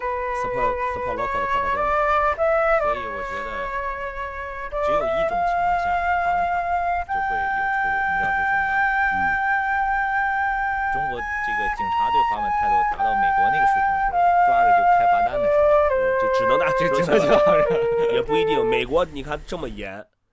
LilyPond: \new Staff \with { instrumentName = "flute" } { \time 4/4 \tempo 4 = 102 b'2 cis''4 d''4 | e''8. d''16 cis''2. | d''8 e''8 f''2. | g''1~ |
g''2. gis''4 | ais''4 gis''4 g''2 | f''2 d''4 c''4~ | c''4 d''4 ais'4 a'4 | }